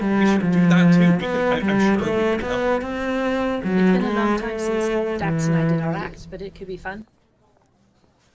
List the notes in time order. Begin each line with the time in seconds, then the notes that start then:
0.00 G3
0.41 F3
1.20 B3
1.61 G3
1.99 A3
2.41 B3
2.81 C4
3.64 F#3
4.00 G#3
4.40 A3
5.21 E3